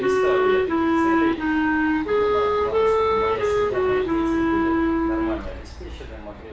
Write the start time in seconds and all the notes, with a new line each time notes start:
0.00 F#4
0.67 E4
1.37 D#4
2.05 G#4
2.71 A4
3.38 G#4
3.71 F#4
4.05 E4